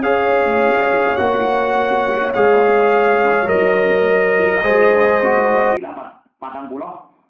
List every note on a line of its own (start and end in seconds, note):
0.00 1.15 C#4
0.00 1.17 G#4
0.00 4.63 C#5
0.00 1.16 F5
1.16 2.34 A#3
1.16 2.32 F#4
1.16 2.31 F#5
2.33 3.48 G#3
2.33 3.46 G#4
2.33 3.48 F5
3.46 4.63 F#3
3.46 4.61 A#4
3.46 5.77 D#5
4.63 5.77 G#3
4.63 5.20 G#4
4.63 5.77 C5
5.23 5.77 F#4